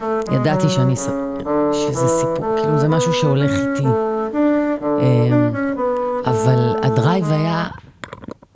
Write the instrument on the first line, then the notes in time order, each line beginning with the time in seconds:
bassoon
0.00 A3
0.26 G#3
0.48 F#3
0.94 C#3
1.44 D3
1.93 E3
2.40 A3
2.87 B3
3.36 C#4
3.83 A3
4.32 D4
4.80 D3
5.28 D4
5.52 C#4
5.75 B3
6.24 A3
7.19 G#3